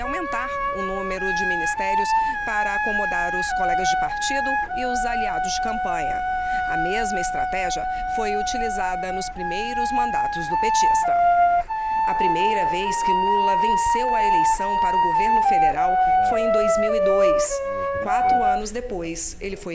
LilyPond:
\new Staff \with { instrumentName = "flute" } { \time 4/4 \tempo 4 = 103 cis''2 gis''4 a''4 | gis''2 fis''4 gis''4 | fis''1~ | fis''1 |
gis''2 a''4 f''4 | a''2 ais''2 | a''4 ais''4 a''8 g''8 fis''4 | e''4 d''4 cis''4 fis''4 | }